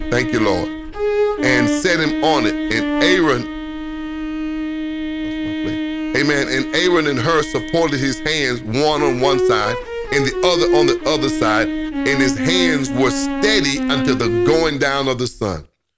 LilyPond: \new Staff \with { instrumentName = "viola" } { \time 4/4 \tempo 4 = 131 dis'2 gis'4 d'4 | dis'2 d'4 dis'4~ | dis'1~ | dis'1~ |
dis'2.~ dis'8 f'8 | fis'4 b'8 ais'8 gis'8 fis'8 f'4 | dis'2 cis'4 c'4 | cis'2 c'4 f'4 | }